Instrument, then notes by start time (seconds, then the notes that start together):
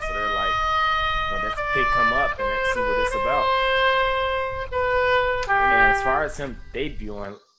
oboe
0.00 D#5
1.56 D5
2.38 C5
2.75 B4
3.10 C5
4.71 B4
5.47 G4